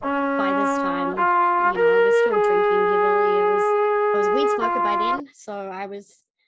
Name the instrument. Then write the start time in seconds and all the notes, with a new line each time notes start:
trombone
0.03 C#4
1.17 F4
1.75 A#4
2.31 G#4
4.60 F4